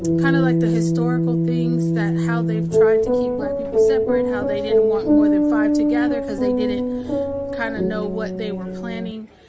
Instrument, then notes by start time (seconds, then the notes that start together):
tuba
0.00 E3
2.72 A3
3.06 B3
3.38 C#4
3.72 A3
4.06 B3
4.41 C#4
4.69 A3
5.06 D4
6.07 C#4
6.38 B3
7.08 C#4
7.77 F#3